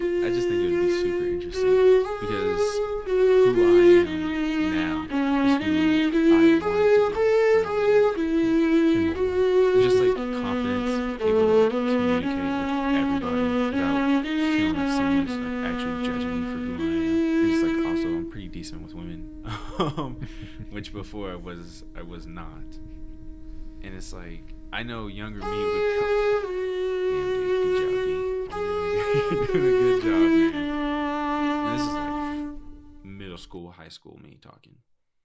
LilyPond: \new Staff \with { instrumentName = "viola" } { \time 4/4 \tempo 4 = 59 f'4. fis'8 gis'4 fis'8 f'8 | dis'4 cis'8 dis'8 e'8 gis'8 a'8 gis'8 | e'4 fis'4 b4 a8 b8 | cis'4 b8 cis'8 dis'8 cis'8 b4~ |
b8 e'4. dis'2~ | dis'1~ | dis'4 gis'4 fis'2 | gis'4 fis'8 e'8 d'2 | }